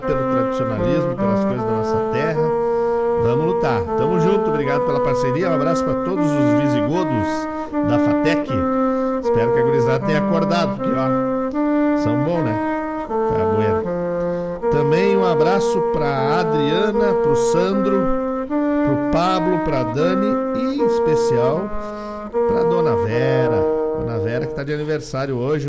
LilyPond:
\new Staff \with { instrumentName = "bassoon" } { \time 4/4 \tempo 4 = 78 c'4 f8 g8 a4 ais4~ | ais4 a4 b4 c'4 | d'4 dis'4 d'4 c'4 | ais4 g4 c'4 d'4 |
dis'4 a4 f4 ais4~ | ais4 a4 ais4 c'4 | d'4 dis'4 c'4 ais4 | gis4 ais4 dis2 | }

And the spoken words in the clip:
pelo tradicionalismo, pelas coisas da nossa terra, vamos lutar. Tamo junto, obrigado pela parceria. Um abraço para todos os visigodos da Fatec. Espero que a gurizada tenha acordado, porque ó, são bons, né? Tá bueno. Também um abraço pra Adriana, pro Sandro, pro Pablo, pra Dani e em especial pra Dona Vera. Dona Vera que tá de aniversário hoje.